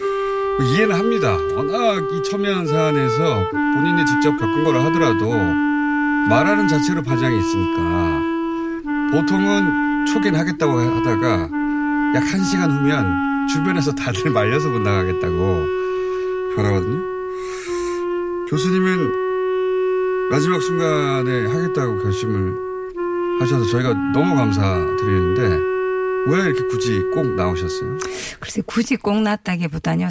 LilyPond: \new Staff \with { instrumentName = "clarinet" } { \time 4/4 \tempo 4 = 68 g'2. a'4 | d'4 e'4 d'2 | e'2 d'2 | e'4 d'4 cis'2 |
fis'1 | f'4 fis'2.~ | fis'2 f'4 cis'4 | fis'1 | }